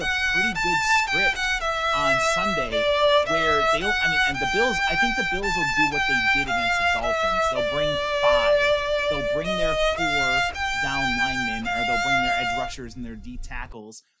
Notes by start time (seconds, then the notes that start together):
0.00 F#5
0.54 A5
1.07 G5
1.35 F#5
1.60 E5
2.71 D5
3.26 E5
3.81 F#5
4.34 G5
5.42 A5
5.91 G5
6.47 F5
7.02 E5
7.55 D5
9.44 D#5
9.97 F5
10.54 G5
11.64 F5